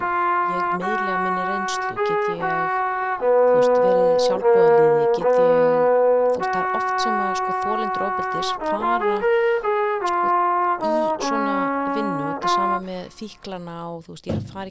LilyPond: \new Staff \with { instrumentName = "trombone" } { \time 4/4 \tempo 4 = 150 f'2 fis'2~ | fis'4 gis'4 fis'2 | b2. ais4~ | ais4 b2. |
fis'1~ | fis'4. dis'8 f'8 gis'8 ais'4 | gis'4 f'2 dis'4 | cis'2. f'4 | }